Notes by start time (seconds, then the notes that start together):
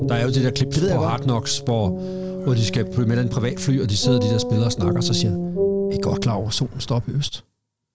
0.00 C#3
1.82 F#3
4.02 B3
4.80 F3
5.55 G3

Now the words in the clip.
Der er jo det der klip Det på. Hard Knocks, hvor, hvor de skal på med en privat fly, og de sidder de der spillere og snakker, og så siger han, er I godt klar over, at solen står op i øst?